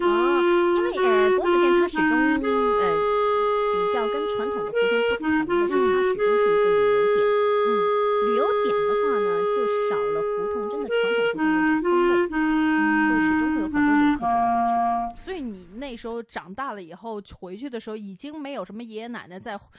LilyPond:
\new Staff \with { instrumentName = "clarinet" } { \time 4/4 \tempo 4 = 127 f'2 fis'4 f'4 | dis'4 gis'2.~ | gis'2 ais'4 dis'8 f'8 | fis'4 gis'2.~ |
gis'1~ | gis'2. ais'4 | dis'4 f'4 dis'2~ | dis'4 d'4 ais2 | }